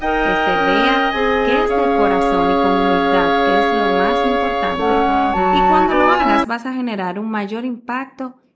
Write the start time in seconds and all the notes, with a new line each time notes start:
0.00 D#4 A#4 D#5 G5
0.54 C#4
1.10 C4 G#4 G#5
1.68 C#4 C#5 F5
4.76 A3 C#4 F#5
5.06 G#3
5.32 F#3 F#4 A5
5.87 B3 D5 G#5
6.18 C#4 E4 E5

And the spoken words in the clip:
que se vea que es de corazón y con humildad, que es lo más importante. Y cuando lo hagas vas a generar un mayor impacto